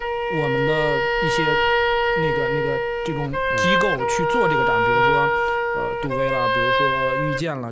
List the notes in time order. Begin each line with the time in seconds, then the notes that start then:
0.00 A#4
3.32 C5
3.98 A#4
6.09 C5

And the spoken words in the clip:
我们的一些那个那个这种机构去做这个展，比如说呃杜威啦，比如说遇见了。